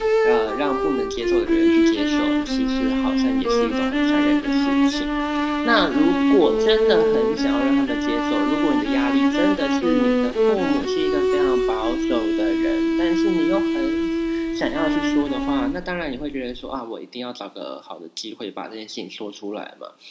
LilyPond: \new Staff \with { instrumentName = "viola" } { \time 4/4 \tempo 4 = 122 a'4 g'4. f'8 e'4 | d'4 c'2 ais8 c'8 | d'4 cis'4 d'2 | cis'4 a2 cis'4 |
d'2 cis'4 d'8 cis'8 | b4 a8 cis'8 fis'2 | e'1~ | e'2 d'4 cis'4 | }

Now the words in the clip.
呃让不能接受的人去接受，其实好像也是一种很残忍的事情。那如果真的很想要让他们接受，如果你的压力真的是你的父母是一个非常保守的人，但是你又很想要去说的话，那当然你会觉得说啊，我一定要找个好的机会把这件事情说出来嘛。